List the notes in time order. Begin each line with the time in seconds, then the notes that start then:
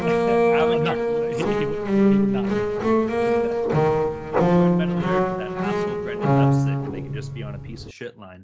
0.00 A#3
1.44 G#3
1.86 G3
2.50 G#3
2.83 A3
3.09 A#3
3.73 D#3
4.39 F3
5.02 F#3
5.62 G#3
6.24 C#3